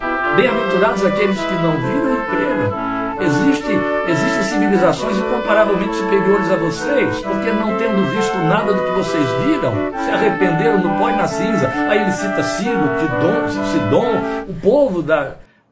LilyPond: <<
  \new Staff \with { instrumentName = "flute" } { \time 4/4 \tempo 4 = 133 e''2 d''4 e''4 | c''4 b'4 a'2 | d''4 e''4 fis''4 d''4~ | d''4 cis''2 b'4 |
e''2 fis''4 dis''4 | e''2 g''4 fis''4 | g''4 e''4 fis''4 e''4 | fis''8 e''8 d''4 e''2 | }
  \new Staff \with { instrumentName = "oboe" } { \time 4/4 g'4 c''4 b'2~ | b'8 a'4 gis'8 e'4 fis'4 | a'2. b'4~ | b'4 a'2 fis'4 |
b'4 c''2 b'4~ | b'2 a'2 | b'4 a'2 g'4 | fis'2 b'4 a'8 g'8 | }
  \new Staff \with { instrumentName = "clarinet" } { \time 4/4 e'8 f'8 g'4. fis'8 e'4~ | e'4 d'4 cis'4 d'4 | fis'4 e'4 d'8 e'8 fis'4 | e'2. dis'4 |
e'4 a'8 g'8 a'4 fis'4 | g'4. fis'8 e'4 d'4~ | d'4 cis'4 d'2 | cis'4 d'2 cis'4 | }
  \new Staff \with { instrumentName = "bassoon" } { \time 4/4 c8 d8 e8 f8 g4 gis4 | a4 e4 a,4 d4 | d'4 cis'4 d'8 cis'8 b8 a8 | gis4 a2. |
g4 c'4 a4 b4 | e4 e'8 d'8 cis'4 d'4 | g4 a4 d'2 | ais4 b8 a8 g4 a4 | }
>>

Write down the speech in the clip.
Bem-aventurados aqueles que não viram e creram. Existe, existem civilizações incomparavelmente superiores a vocês, porque não tendo visto nada do que vocês viram, se arrependeram no pó e na cinza. Aí ele cita Ciro, Tidom, Sidom, o povo da,